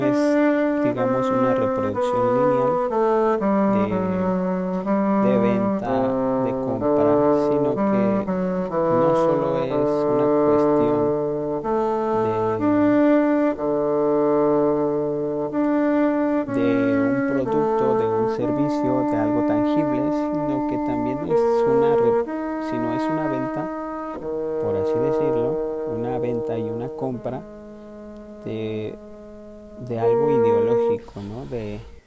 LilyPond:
\new Staff \with { instrumentName = "bassoon" } { \time 4/4 \tempo 4 = 62 d'4 c'4 b4 a8 g8 | fis4 g4 c4 d4 | g8 fis8 e4 d2 | a4 d'4 d2 |
d'4 cis'4 a4 d'4~ | d'2 ais4 dis'4~ | dis'4 dis2. | gis2. ais4 | }